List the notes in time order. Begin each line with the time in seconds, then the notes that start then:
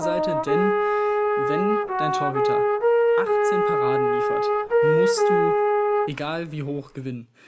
0.00 D#4
0.46 G#4
1.87 F#4
2.34 G#4
2.81 A#4
3.26 G#4
4.70 A#4
5.16 G#4